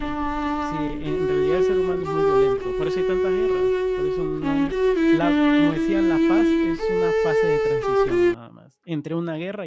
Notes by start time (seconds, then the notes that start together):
0.00 D4
1.06 F#4
2.05 G4
2.60 F#4
4.42 C#4
4.71 F#4
4.96 E4
5.21 D4
5.74 E4
6.78 A4
7.82 G4
8.10 F4